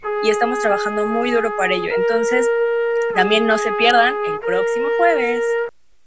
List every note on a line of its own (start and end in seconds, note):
0.03 1.89 G#4
1.89 3.14 A#4
3.14 4.40 G#4
4.42 5.68 A#4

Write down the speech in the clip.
y estamos trabajando muy duro para ello. Entonces, también no se pierdan el próximo jueves.